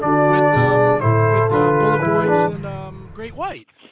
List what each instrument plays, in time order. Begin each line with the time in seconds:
0.00 tuba D3, trombone D4, horn F#4, trumpet D5
0.51 tuba B2, horn G#4
1.00 tuba A2, trombone E4, horn A4, trumpet C5
1.49 tuba D3, trombone F4, trumpet B4
1.99 tuba E3, trombone E4, horn G#4
2.26 trombone D4